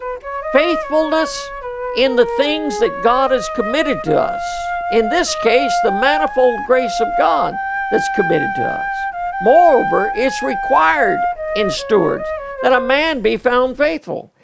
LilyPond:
\new Staff \with { instrumentName = "flute" } { \time 4/4 \tempo 4 = 148 b'8 cis''8 dis''4 cis''2 | b'4 ais'4 gis'4 cis''4 | dis''2 f''2~ | f''4 dis''8 f''4 g''4 gis''8~ |
gis''8 f''2 g''4.~ | g''2~ g''8 f''8 g''4~ | g''4 gis''4 g''4 f''4 | dis''4 cis''4 dis''8 cis''8 c''4 | }